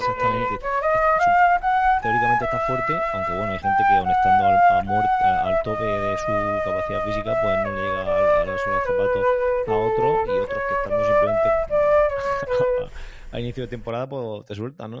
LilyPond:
\new Staff \with { instrumentName = "flute" } { \time 4/4 \tempo 4 = 149 b'4. cis''8 dis''4 f''4 | fis''4 gis''4 e''2~ | e''4 g''4 fis''4 f''4 | fis''4. e''8 dis''2~ |
dis''2 e''4 cis''4 | d''4 cis''4 b'2 | a'4. b'8 cis''4 d''4 | e''4 d''4 cis''4 b'4 | }